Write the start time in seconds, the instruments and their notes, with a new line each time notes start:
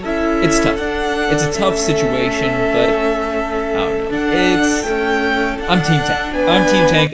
0.00 cello C#4, viola E4, violin A4 E5
0.76 cello D4, viola D4, violin F#5
1.53 cello A3, viola C#4, violin E5
4.09 cello D4, viola D4, violin F#5
4.82 viola A3, cello C#4, violin G5
5.58 cello D4, viola D4, violin F#5
6.32 cello B3, violin B4 G#5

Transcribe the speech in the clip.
it's tough. It's a tough situation, but I don't know. It's I'm Team Tank. I'm Team Tank.